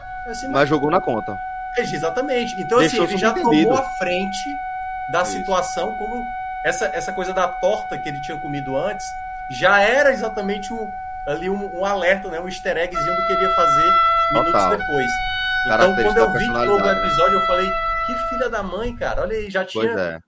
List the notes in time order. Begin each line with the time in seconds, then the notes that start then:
0.00 F#5
12.94 E5
14.79 F#5
16.61 E5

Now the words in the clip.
Assim, mas, mas, jogou na conta. Exatamente. Então, assim, ele já tomou a frente da isso. situação, como essa, essa coisa da torta que ele tinha comido antes, já era exatamente um, ali um, um alerta, né? um easter eggzinho do que ele ia fazer minutos Total. depois. Então, quando eu vi novo o né? episódio, né? eu falei, que filha da mãe, cara. Olha aí, já tinha é.